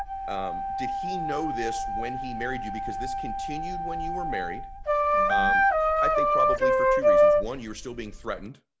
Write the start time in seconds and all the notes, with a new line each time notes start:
0.00 G5
4.86 D5
5.29 G5
5.71 D#5
6.14 D5
6.60 C5
7.02 D5